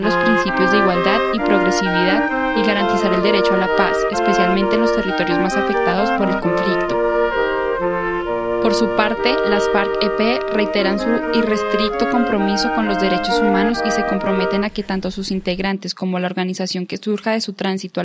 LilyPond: <<
  \new Staff \with { instrumentName = "flute" } { \time 4/4 \tempo 4 = 131 c''4. d''8 dis''4 f''4 | g''2 f''8 dis''8 d''4 | dis''4 f''4 d''4 g''4~ | g''4 f''8 dis''8 d''8 dis''8 d''4 |
c''2 d''2 | dis''1~ | dis''2 f''4 g''4 | f''2 dis''2 | }
  \new Staff \with { instrumentName = "oboe" } { \time 4/4 gis'4 g'4 c''4 ais'4~ | ais'4 c''2 ais'4~ | ais'4 c''4 ais'2 | dis''8 d''8 c''8 ais'8 a'4 ais'4~ |
ais'4 a'4 ais'2~ | ais'1 | gis'8 ais'8 c''4 cis''8 c''8 ais'4 | c''4 ais'8 gis'8 g'4 ais'4 | }
  \new Staff \with { instrumentName = "clarinet" } { \time 4/4 f'4 dis'8 f'8 g'4 f'4 | dis'2 f'2 | g'4 f'2 dis'8 f'8 | g'4 c'4 f'2 |
g'4 f'2. | g'2.~ g'8 f'8 | dis'4 gis'2 dis'4~ | dis'4 d'4 ais4 g'4 | }
  \new Staff \with { instrumentName = "bassoon" } { \time 4/4 f4 c4 c'4 d'4 | dis'8 d'8 c'8 ais8 a4 ais4 | dis4 a4 ais4 dis'8 d'8 | c'8 ais8 a8 g8 f4 ais4 |
dis4 f4 ais,2 | dis2. dis'8 cis'8 | c'8 ais8 gis4 cis'4 dis'4 | gis4 ais4 dis2 | }
>>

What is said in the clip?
los principios de igualdad y progresividad y garantizar el derecho a la paz, especialmente en los territorios más afectados por el conflicto. Por su parte, las FARC-EP reiteran su irrestricto compromiso con los derechos humanos y se comprometen a que tanto sus integrantes como la organización que surja de su tránsito a